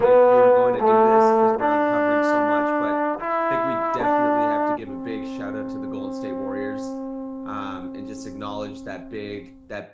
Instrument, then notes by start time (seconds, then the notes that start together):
trombone
0.00 B3
0.80 A3
1.59 D4
3.19 E4
4.01 D4
4.79 C4